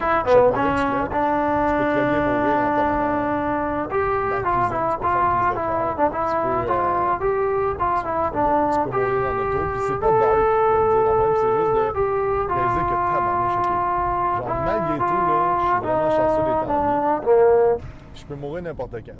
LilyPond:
\new Staff \with { instrumentName = "trombone" } { \time 4/4 \tempo 4 = 108 e'8 b8 cis'4 d'2~ | d'2. g'4 | f'8 e'8 f'4 e'8. d'16 e'4 | f'4 g'4 f'8 e'8 d'4 |
g'2 a'2~ | a'4. g'4 f'4.~ | f'2 e'4 f'4~ | f'8 dis'4. d'4 ais4 | }